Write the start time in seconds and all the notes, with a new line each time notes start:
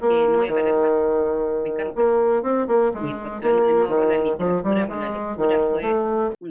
0.00 A#3
0.47 D#3
1.95 A#3
2.42 C4
2.67 A#3
2.94 G#3
3.41 A#3
3.87 D#3
4.38 F3
4.63 G3
4.88 G#3
5.37 D#3
5.81 A3